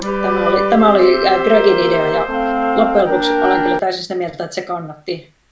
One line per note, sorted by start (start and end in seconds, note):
0.00 0.76 G3
0.00 2.27 G4
0.00 0.78 B4
0.00 0.74 D5
0.74 1.51 C4
0.74 3.05 C5
0.74 2.26 E5
1.51 2.26 A#3
2.26 3.02 A3
2.26 3.03 C4
2.26 3.05 F5
3.05 3.79 A#3
3.05 3.79 D4
3.05 3.79 A#4
3.05 3.79 G5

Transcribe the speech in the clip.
Tämä oli, tämä oli Gregin idea ja loppujen lopuksi olen kyllä täysin sitä mieltä, että se kannatti,